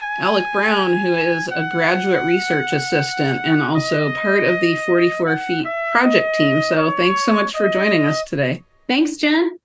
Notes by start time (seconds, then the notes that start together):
0.00 G#5
1.50 F#5
3.74 D#5
5.26 F#5
5.64 E5
6.02 D#5
6.76 C#5
7.53 D#5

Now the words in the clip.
Alec Brown, who is a graduate research assistant and also part of the 44 Feet project team. So, thanks so much for joining us today. Thanks, Jen.